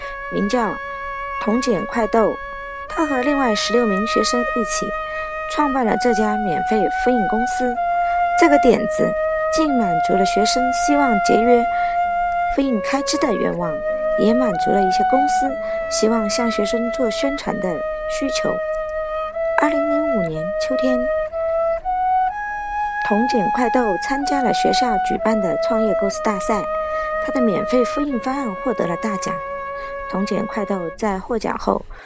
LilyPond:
\new Staff \with { instrumentName = "flute" } { \time 4/4 \tempo 4 = 62 cis''2. dis''4~ | dis''2 fis''2 | f''4 dis''4 f''2~ | f''4 cis''4 dis''4 fis''4 |
e''2 dis''2 | e''4 dis''4 e''8 fis''8 gis''4~ | gis''4 fis''4 e''4 dis''4~ | dis''4 cis''2. | }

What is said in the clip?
名叫桐简快斗，他和另外十六名学生一起创办了这家免费复印公司。这个点子既满足了学生希望节约。复印开支的愿望，也满足了一些公司希望向学生做宣传的需求。二零零五年秋天，童简快豆参加了学校举办的创业构思大赛，他的免费复印方案获得了大奖。童简快豆在获奖后，